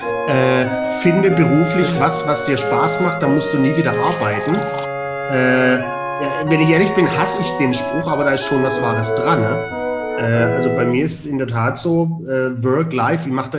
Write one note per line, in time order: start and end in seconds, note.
0.00 0.63 A#3
0.00 0.65 F4
0.00 0.65 C#5
0.00 0.64 G#5
0.63 1.27 C4
0.63 1.29 D#4
0.63 1.30 D#5
0.63 1.26 F#5
1.26 1.92 C#4
1.26 1.94 G#4
1.26 3.87 C#5
1.26 1.90 F5
1.94 2.58 A#3
1.94 2.56 F#4
1.94 2.58 F#5
2.56 3.23 G#3
2.56 3.20 G#4
2.56 3.20 F5
3.20 3.88 F#3
3.20 3.85 A#4
3.20 4.49 D#5
3.86 4.52 G#3
3.86 5.80 G#4
3.86 4.51 C5
4.51 6.44 C#3
4.51 8.38 C#5
4.51 5.79 F5
5.79 6.45 F4
5.79 6.43 G#5
6.44 6.77 F#3
6.44 7.73 F#4
6.44 7.70 A#5
6.78 7.10 G#3
7.10 7.42 A#3
7.42 7.75 B3
7.70 8.71 C#4
7.70 8.05 E4
7.70 8.02 G#5
8.07 8.40 D#4
8.07 8.39 F#5
8.38 9.69 E4
8.38 9.01 G#4
8.38 9.02 G#5
8.71 9.04 B3
9.01 9.69 A3
9.01 9.66 C#5
9.01 10.31 F#5
9.69 10.34 B3
9.69 10.32 D#4
9.69 9.99 B4
9.99 10.31 A4
10.32 11.00 E3
10.32 10.96 B3
10.32 10.97 G#4
10.32 10.96 E5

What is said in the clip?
äh, finde beruflich was, was dir Spaß macht, dann musst du nie wieder arbeiten. Äh, ja, wenn ich ehrlich bin, hasse ich den Spruch, aber da ist schon was Wahres dran. Ne? Äh, also bei mir ist es in der Tat so, äh, Work-Life, ich mache da